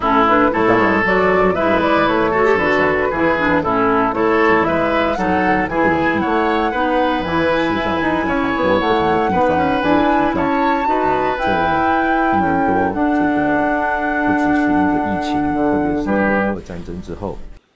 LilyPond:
<<
  \new Staff \with { instrumentName = "flute" } { \time 4/4 \tempo 4 = 116 a'8 b'8 cis''4 d''4 e''8 d''8 | cis''4 b'2 a'4 | cis''4 e''4 fis''4 gis''4 | fis''2 gis''2~ |
gis''4 fis''2 gis''4 | a''2 g''2~ | g''4 fis''2.~ | fis''2. b'4 | }
  \new Staff \with { instrumentName = "oboe" } { \time 4/4 e'4 a'2 b'4~ | b'8 a'4. gis'4 e'4 | a'4 b'4 a'4 gis'4 | cis''4 b'2. |
cis''2 b'2 | cis''4 b'2. | a'1~ | a'2. g'4 | }
  \new Staff \with { instrumentName = "clarinet" } { \time 4/4 cis'8 d'8 e'4 fis'4 e'4~ | e'8 fis'16 g'16 fis'4 e'8 d'8 cis'4 | e'2 dis'4 e'4~ | e'4 dis'4 e'2~ |
e'2 dis'4 e'4~ | e'4 fis'4 e'2~ | e'4 d'2.~ | d'1 | }
  \new Staff \with { instrumentName = "bassoon" } { \time 4/4 a,4 a8 gis8 fis4 gis4 | a4 d4 e4 a,4 | a4 gis4 fis4 e4 | a4 b4 e4 e'8 dis'8 |
cis'8 b8 a4 b8 cis'8 d'4 | cis'4 dis'4 e'2 | cis'4 d'2.~ | d'2 d4 g4 | }
>>